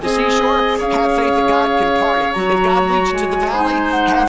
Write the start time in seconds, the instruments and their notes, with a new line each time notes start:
0.00 bassoon C4, clarinet G#4, oboe D#5, flute G#5
0.78 bassoon C#4, oboe C#5, flute F5
2.33 bassoon F#3, clarinet F#4, flute A#5
3.11 bassoon G#3, flute G#5
3.52 clarinet D#4, oboe C5
3.91 flute F#5